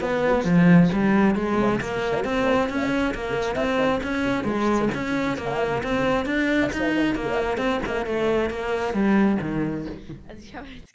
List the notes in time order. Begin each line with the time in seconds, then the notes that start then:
0.00 B3
0.44 F3
0.92 G3
1.35 G#3
1.80 A#3
2.24 C4
2.69 C#4
3.14 A#3
3.55 C4
4.03 C#4
4.43 G#3
4.94 C#4
5.37 A#3
5.83 C4
6.25 D4
6.72 D#4
7.15 A#3
7.57 C4
7.85 A#3
8.06 A3
8.50 A#3
8.93 G3
9.41 D#3